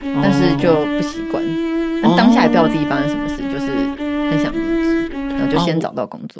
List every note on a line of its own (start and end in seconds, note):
0.02 0.58 C#4
0.58 1.13 D4
1.13 2.26 E4
2.28 3.39 D4
3.39 3.95 C#4
3.98 4.52 D4
4.52 5.09 E4
5.12 5.66 C#4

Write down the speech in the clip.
但是就不习惯，哦、但当下也不知道自己发生什么事，哦、就是很想离职，然后就先找到工作。